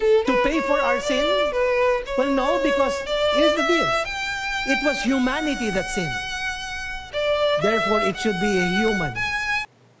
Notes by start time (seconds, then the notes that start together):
0.00 A4
0.25 B4
0.52 C#5
1.02 D5
1.51 B4
2.05 C#5
3.06 D5
3.56 E5
4.04 G5
5.08 F#5
7.13 D5
7.61 E5
8.14 F#5
9.14 G#5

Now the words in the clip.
to pay for our sin? Well, no, because here's the deal it was humanity that sinned. Therefore, it should be a human